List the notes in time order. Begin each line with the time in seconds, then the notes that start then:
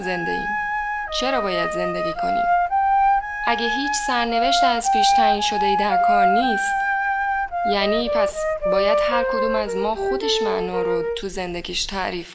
0.00 G#5
1.07 D#5
2.14 F5
2.69 G5
3.20 G#5
4.27 F5
4.82 G5
5.36 G#5
5.90 F5
6.42 G5
7.50 F5
7.77 D#5
8.05 D5
8.33 D#5
8.60 D5
9.10 C5
9.65 A#4
9.94 G4
10.20 A4
10.71 A#4